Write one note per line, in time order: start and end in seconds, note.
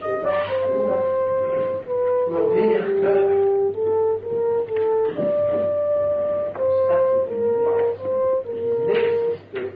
0.01 0.24 D#5
0.25 0.48 D5
0.48 1.86 C5
1.86 2.33 B4
2.35 2.81 A4
2.81 3.74 G4
3.74 4.20 A4
4.22 4.67 A#4
4.67 5.14 A4
5.16 6.56 D5
6.56 7.26 C5
7.26 7.97 A#4
7.97 8.44 C5
8.45 9.38 A#4